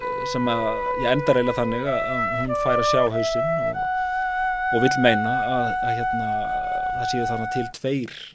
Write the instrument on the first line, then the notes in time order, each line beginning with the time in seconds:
flute
0.00 B4
1.85 E5
2.47 D5
3.11 E5
3.73 F#5